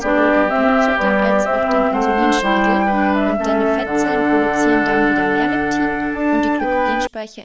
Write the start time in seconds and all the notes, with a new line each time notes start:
0.00 B3 D4 G4 D5
0.48 C4 E5
0.96 G3 B3 D5
1.45 C4 E5
1.66 B3
1.92 A3 C5 F#5
2.16 D4
2.41 G3 E4 G5
2.85 D4 B4
3.14 E5
3.37 A3 C#4 A4
3.84 D3 D4 F#5
6.13 D4 A5
6.59 B3 B4 G5